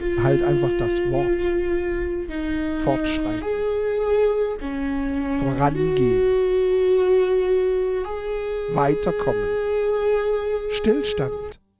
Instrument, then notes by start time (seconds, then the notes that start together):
viola
0.00 F4
2.29 D#4
3.41 G#4
4.60 C#4
5.75 F#4
8.04 G#4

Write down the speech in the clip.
halt einfach das Wort. Fortschreiten. Vorangehen. Weiterkommen. Stillstand